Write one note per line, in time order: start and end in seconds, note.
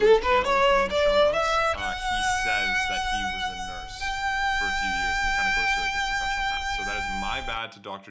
0.00 0.21 A4
0.22 0.44 B4
0.44 0.88 C#5
0.90 1.32 D5
1.32 1.77 E5
1.77 3.99 F#5
3.99 7.55 G5